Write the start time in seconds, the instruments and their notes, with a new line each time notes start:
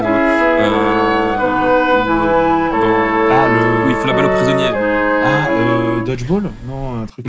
0.00 bassoon C#4, clarinet E4, oboe G#4, flute E5
0.37 bassoon B3
0.68 bassoon A3, oboe C#5, flute F#5
1.37 bassoon B3, clarinet D#4, oboe B4
2.03 bassoon E3, clarinet E4, flute G#5
2.71 bassoon A3, oboe A4, flute C#5
3.41 bassoon G#3
4.06 bassoon F#3, clarinet F#4, flute D#5
4.71 bassoon G#3, clarinet D#4, oboe G#4, flute C5
5.41 bassoon C#3, clarinet E4, flute C#5